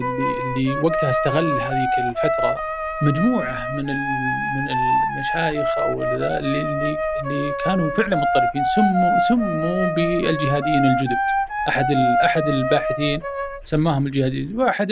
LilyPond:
\new Staff \with { instrumentName = "flute" } { \time 4/4 \tempo 4 = 141 b'4. cis''8 dis''4 cis''4 | fis''4 e''4 dis''2~ | dis''4 gis''2 a''4 | gis''4 e''4 dis''8 e''16 fis''16 dis''4~ |
dis''4 cis''2 f''4 | fis''4 f''4 dis''2 | cis''4 f''4 g''4 gis''8 fis''8 | f''4 dis''2 cis''4 | }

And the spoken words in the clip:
اللي اللي وقتها استغل هذيك الفترة مجموعة من من المشايخ أو اللي اللي كانوا فعلا متطرفين سموا سموا بالجهاديين الجدد. أحد أحد الباحثين سماهم الجهاديين وأحد